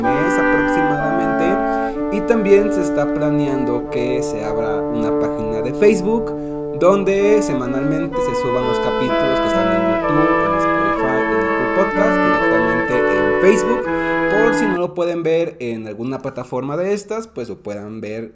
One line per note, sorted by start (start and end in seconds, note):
0.00 0.95 B3
0.00 0.96 D4
0.00 0.97 G4
0.00 1.92 G5
0.96 1.89 A3
0.96 1.92 C#4
0.96 8.11 A4
1.89 9.04 D4
1.89 3.83 D4
1.89 9.07 F#5
3.83 7.16 D3
7.17 7.61 D4
7.61 8.08 C#4
8.11 8.58 B3
8.11 10.01 B4
8.60 9.05 A3
9.05 9.52 G#3
9.05 11.91 E4
9.05 10.02 E5
9.52 9.98 F#3
9.98 10.94 E3
9.98 10.48 A4
9.98 10.95 D5
10.51 10.97 G#4
10.95 11.43 A3
10.95 13.83 A4
10.95 11.90 C#5
11.44 11.91 G#3
11.91 12.36 F#3
11.91 12.38 D4
11.91 12.38 D5
12.36 12.84 E3
12.36 12.87 E4
12.36 12.86 C#5
12.85 13.80 D3
12.85 13.83 F#4
12.85 14.76 B4
13.83 14.76 E3
13.83 14.31 E4
13.83 14.76 G#4
14.32 14.76 D4